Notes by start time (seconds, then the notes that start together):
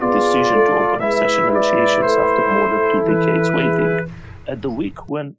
0.00 B3 F4 G#4 D5
0.51 A3 A4
0.99 G#3 E4 B4 E5
1.54 D5
2.02 A3 C5
2.53 A4
3.02 E3 B4
3.54 G#4